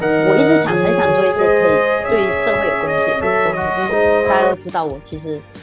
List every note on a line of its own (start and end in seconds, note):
0.00 0.67 D#3
0.00 0.66 A#4
0.00 0.68 D#5
0.00 0.66 F#5
0.66 1.02 F3
0.66 3.19 G#4
0.66 1.37 C#5
0.66 1.34 G#5
1.02 1.34 F#3
1.34 2.01 G#3
1.34 2.01 C5
1.34 2.04 D#5
2.01 3.86 C#5
2.01 2.87 E5
2.08 3.21 C#4
2.87 3.21 D#5
3.20 3.88 F#3
3.20 3.54 A4
3.20 3.53 E5
3.53 3.89 F#4
3.53 4.54 D#5
3.88 4.54 G#3
3.88 4.23 D#4
3.88 4.54 C5
4.23 4.40 E4
4.40 4.54 F#4